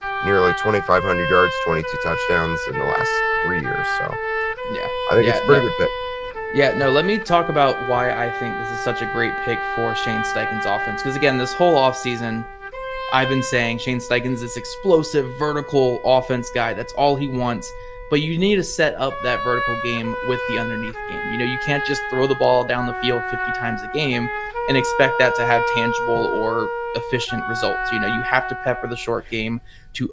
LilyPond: \new Staff \with { instrumentName = "oboe" } { \time 4/4 \tempo 4 = 66 g'4 c''4 b'4 a'4 | g'8 a'8 b'2 a'4 | g'1~ | g'2 c''4 b'4~ |
b'1~ | b'4 cis''4 b'4 gis'4~ | gis'4 fis'4. gis'8 ais'4~ | ais'2 fis'2 | }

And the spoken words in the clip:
nearly 2,500 yards, 22 touchdowns in the last three years. So, yeah, I think yeah, it's a pretty no. good pick. Yeah, no, let me talk about why I think this is such a great pick for Shane Steichen's offense. Because again, this whole offseason, I've been saying Shane Steichen's this explosive vertical offense guy. That's all he wants but you need to set up that vertical game with the underneath game. You know, you can't just throw the ball down the field 50 times a game and expect that to have tangible or efficient results. You know, you have to pepper the short game to